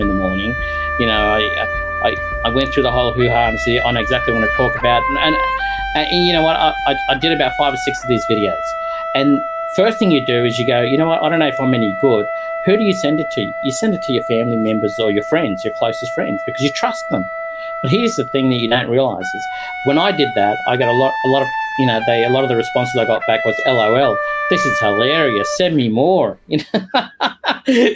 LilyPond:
\new Staff \with { instrumentName = "trumpet" } { \time 4/4 \tempo 4 = 75 d''1 | e''4 d''4 c''4 g''4~ | g''4 fis''4 e''2~ | e''1~ |
e''1~ | e''1 | fis''2 a''4. g''8 | fis''4 e''4 d''2 | }